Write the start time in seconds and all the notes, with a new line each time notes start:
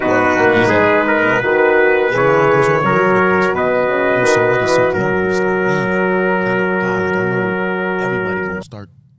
0.00 B3 D#4 F#4 B4
0.38 A#3
0.68 G#3 G#4
1.07 A#4
1.40 D#3 F#4 B4
2.11 E3 G#4 C#5
2.82 F#3 F#4 A#4
3.52 B2 B4 D#5
3.87 C#3
4.21 D#3
4.60 E3
4.93 F#3 A#4 C#5